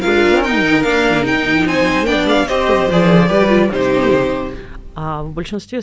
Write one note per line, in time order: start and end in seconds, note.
0.00 0.45 D4
0.00 0.44 F4
0.00 1.64 A#4
0.00 0.41 F5
0.43 0.84 D#4
0.43 0.82 G5
0.82 1.23 A#3
0.82 1.23 D4
0.82 1.23 F5
1.23 1.64 D#4
1.23 2.05 D#4
1.23 1.67 G5
1.65 2.06 C4
1.65 2.07 C5
1.65 2.05 G#5
2.05 2.48 B3
2.05 2.46 D4
2.05 2.48 D5
2.05 2.26 G5
2.28 2.48 F5
2.48 2.89 C4
2.48 2.90 G4
2.48 3.28 C5
2.48 2.89 D#5
2.89 3.29 F3
2.89 3.28 G#4
2.89 3.72 D5
3.28 3.70 G3
3.28 3.48 G4
3.28 3.69 B4
3.48 3.68 F4
3.71 4.53 C3
3.71 4.54 D#4
3.71 4.55 G4
3.71 4.54 C5